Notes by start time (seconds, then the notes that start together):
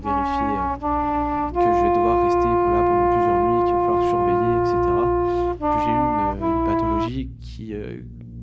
0.00 C#4
0.78 D4
1.51 F4
5.57 D4
6.36 E4